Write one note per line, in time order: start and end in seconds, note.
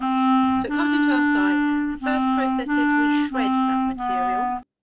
0.00 0.66 C4
0.67 1.98 D4
1.99 2.65 C4
2.65 3.29 D4
3.29 3.95 C4
3.95 4.61 B3